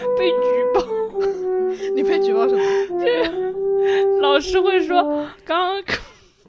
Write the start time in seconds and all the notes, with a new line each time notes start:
0.00 B4
0.87 A4
1.13 G4
1.33 F#4
1.78 G4
2.88 F4
3.12 E4
3.31 F#4
3.53 G4
4.43 F#4
4.87 D4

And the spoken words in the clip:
被举报？你被举报什么？就是老师会说，刚刚